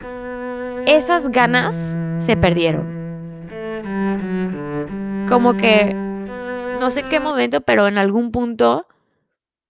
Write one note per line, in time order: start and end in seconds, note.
0.02 1.39 B3
1.39 3.49 E3
3.50 3.84 A3
3.84 4.19 G3
4.20 4.52 F#3
4.52 4.87 D3
4.89 6.27 G3
6.27 6.97 B3
6.99 7.31 C4